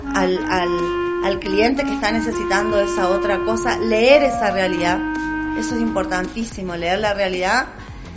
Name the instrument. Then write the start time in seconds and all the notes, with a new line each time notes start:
clarinet
0.00 C#4
0.32 D#4
0.56 F4
1.41 D#4
1.73 C#4
2.04 D#4
2.30 F4
4.04 A#3
4.61 D#4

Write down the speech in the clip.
al, al, cliente que está necesitando esa otra cosa, leer esa realidad. Eso es importantísimo, leer la realidad.